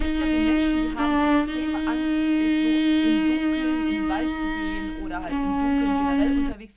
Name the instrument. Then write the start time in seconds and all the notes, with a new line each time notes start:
viola
0.00 D#4
0.98 D4
1.47 D#4
5.29 C#4